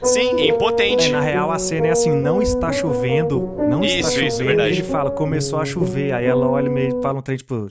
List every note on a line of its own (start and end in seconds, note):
0.02 0.46 B3
0.47 0.88 A#3
0.88 1.32 B3
1.32 1.76 F#3
1.78 2.22 A#3
2.22 2.67 B3
2.67 2.86 C#4
2.86 3.08 B3
3.08 3.31 A#3
3.34 3.56 F#3
3.58 3.77 D4
3.77 3.99 C#4
3.99 4.20 B3
4.20 4.43 A#3
4.43 4.65 G#3
4.69 4.88 F#3
4.88 5.31 C#4
5.31 5.75 C#3
5.79 6.23 F#3
6.24 7.11 B3